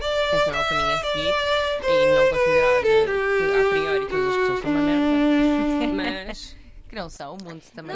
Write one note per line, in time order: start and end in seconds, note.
0.00 0.51 D5
0.52 1.03 E5
1.03 1.79 D5
1.82 2.32 C5
2.32 2.83 B4
2.83 3.06 A4
3.06 4.08 G4
4.10 4.61 F#4
4.64 6.16 D4